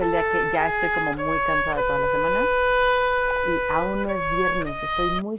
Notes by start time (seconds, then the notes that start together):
0.00 A4
0.57 G#4
1.17 C#5
1.76 B4
4.07 C#5
4.65 D#5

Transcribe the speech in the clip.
el día que ya estoy como muy cansada de toda la semana y aún no es viernes, estoy muy